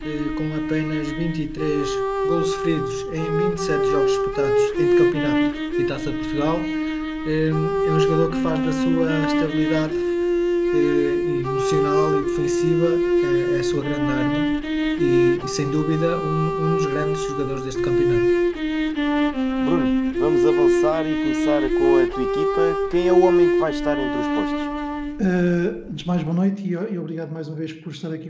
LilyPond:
\new Staff \with { instrumentName = "viola" } { \time 4/4 \tempo 4 = 76 dis'2 g'2 | gis'8 g'4 gis'8 f'8 d'8 dis'16 f'16 dis'8~ | dis'4. g'4 c'4 d'8 | dis'8 f'2 g'4 f'8~ |
f'4. d'4 dis'8 f'8 g'8~ | g'2~ g'8 f'4 dis'8 | d'8 c'4 f'4 dis'4 f'8 | g'4 f'4 d'2 | }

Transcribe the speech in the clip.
eh, com apenas 23 gols sofridos em 27 jogos disputados entre campeonato e Taça de Portugal. É um jogador que faz da sua estabilidade emocional e defensiva é, é, a sua grande arma e, e sem dúvida um, um dos grandes jogadores deste campeonato. Bruno, vamos avançar e começar com a tua equipa. Quem é o homem que vai estar entre os postos? Uh, antes de mais, boa noite e, e, obrigado mais uma vez por estar aqui